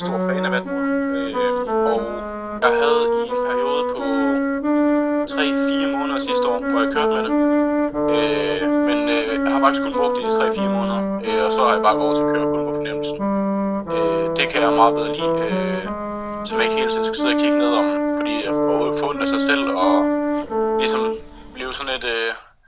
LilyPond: \new Staff \with { instrumentName = "bassoon" } { \time 4/4 \tempo 4 = 91 fis4 cis'4 b8 a8 gis4 | ais4 b4 cis'4 d'4 | cis'4. b8 cis'8 a8 d'4 | d4 d'4 cis'4 b8 a8 |
g4 a4 d2 | g4 e4 d4 e8 fis8 | gis4 a4 d'2 | d4 cis'4 d'4 a4 | }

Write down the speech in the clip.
stor fan af vatmåler. øh, og jeg havde i en periode på 3-4 måneder sidste år, hvor jeg kørte med det, Øh, men øh, jeg har faktisk kun brugt det i de 3-4 måneder, øh, og så har jeg bare gået over til at køre kun på fornemmelsen. Øh, det kan jeg meget bedre lide, øh, som jeg ikke hele tiden skal sidde og kigge ned om, fordi at få ondt af sig selv, og ligesom blive sådan et, øh,